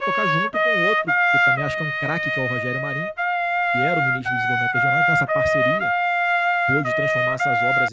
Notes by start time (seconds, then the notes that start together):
0.00 C#5
0.53 D#5
1.07 F5
1.56 D#5
3.16 F5
4.24 F#5
4.74 F5
5.27 D#5
5.80 F5
6.83 D#5
7.38 F5